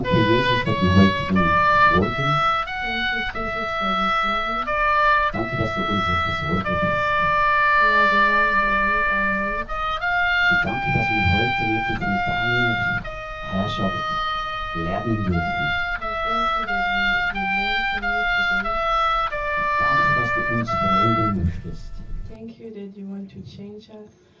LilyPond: \new Staff \with { instrumentName = "oboe" } { \time 4/4 \tempo 4 = 90 b'4 cis''4 d''4 e''4 | fis''4 e''2 d''4 | e''2 d''2~ | d''2~ d''8 dis''8 f''4 |
g''2 f''4. dis''8~ | dis''2. f''4 | e''4 f''4 g''4 f''4 | e''4 d''2 e''4 | }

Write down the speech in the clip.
Danke, Jesus, für den heutigen Morgen. Thank you, Jesus, for this morning. Danke, dass du unser Versorger bist. You are the one who meet our needs. Und danke, dass wir heute wirklich von deiner Herrschaft lernen dürfen. Thank you that we will learn from you today. Und danke, dass du uns verändern möchtest. Thank you that you want to change us.